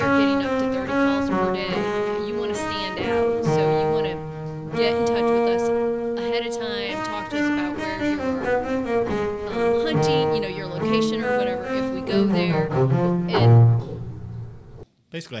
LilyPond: \new Staff \with { instrumentName = "double bass" } { \time 4/4 \tempo 4 = 139 cis'4 c'4 cis'4 fis4 | gis2 dis'4 ais4 | dis2. ais4~ | ais1 |
dis'4 d'4 dis'8 d'8 c'8 b8 | c'8 ais8 gis4 ais4 dis4~ | dis4 a4 b4 c'4 | g8 f8 dis8 c8 f4 ais,4 | }